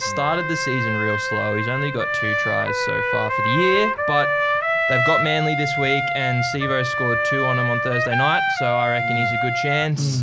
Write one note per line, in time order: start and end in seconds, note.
0.01 1.98 C5
1.98 2.64 D5
2.65 3.29 B4
3.29 3.95 C5
3.97 4.61 D5
4.61 5.25 E5
5.25 6.57 F5
6.60 7.91 D5
7.91 8.07 D#5
8.10 8.56 G5
8.56 9.88 F5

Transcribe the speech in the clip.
started the season real slow. He's only got two tries so far for the year, but they've got Manly this week, and Sivo scored two on him on Thursday night, so I reckon he's a good chance.